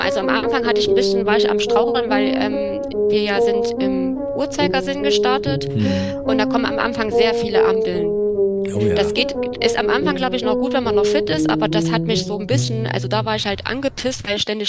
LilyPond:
\new Staff \with { instrumentName = "tuba" } { \time 4/4 \tempo 4 = 144 cis'8 c'8 ais8 gis8 g4 gis4 | ais4 c'4 cis'4 gis4 | ais4 c'4 cis'4 fis4 | gis4 cis4 cis'4 c'4 |
cis'4 ais4 a4 gis4 | g4 gis4 cis'8 b8 ais8 gis8 | fis4 b4 gis4 dis4 | e4 fis4 b,2 | }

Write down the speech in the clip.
Also am Anfang hatte ich ein bisschen, war ich am Straucheln, weil ähm, wir ja sind im Uhrzeigersinn gestartet hm. und da kommen am Anfang sehr viele Ampeln. Oh ja. Das geht, ist am Anfang, glaube ich, noch gut, wenn man noch fit ist, aber das hat mich so ein bisschen, also da war ich halt angepisst, weil ich ständig